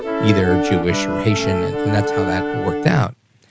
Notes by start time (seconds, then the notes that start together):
0.00 C#4 E4 A4 E5
0.41 D4 F#5
0.63 C#4
0.85 G3 D4 B4 E5
1.28 A3 C#4 A4
1.69 D3 D4 F#5